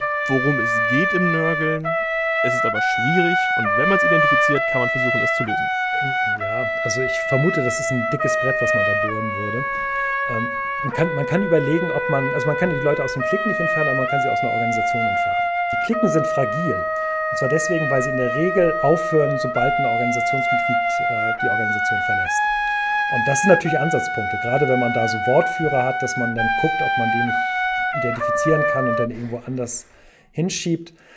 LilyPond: \new Staff \with { instrumentName = "trumpet" } { \time 4/4 \tempo 4 = 66 d''2 e''4 fis''4 | d''4 e''4 fis''4 e''4~ | e''4 dis''4 cis''2 | b'2~ b'8 dis''4 f''8~ |
f''4. dis''2~ dis''8~ | dis''4. f''2 fis''8~ | fis''8 gis''4. fis''2~ | fis''4 g''4 fis''8. e''16 d''4 | }